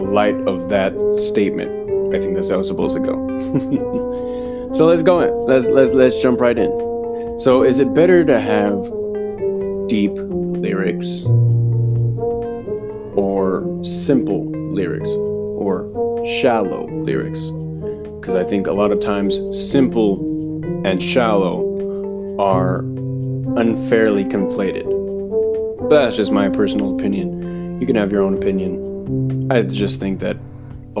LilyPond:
\new Staff \with { instrumentName = "tuba" } { \time 4/4 \tempo 4 = 64 c'4 gis4 g4 c'4 | b4 c'8 ais8 a4 ais4 | c'4 ais8 gis8 g4 f4 | ais,4 ais8 gis8 g8 f8 dis4 |
gis4 ais4 dis4 gis8 ais8 | gis8 g8 f8 dis8 f4 g4 | c4 c'4 b8 g8 a8 b8 | c'4 f4 g4 c4 | }